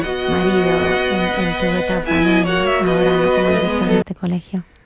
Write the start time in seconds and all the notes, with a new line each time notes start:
0.00 B3 F#4 D#5 F#5
1.24 B4
2.05 E4 E5 G#5
2.24 D#5
2.43 A#3 F#4 C#5 F#5
2.66 E5
2.84 B3 B4 D#5
3.45 A3
3.62 G#3 B3
3.85 F#3 A4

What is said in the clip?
marido en, en tu etapa, ¿no? En ahora, ¿no? Como director de este colegio.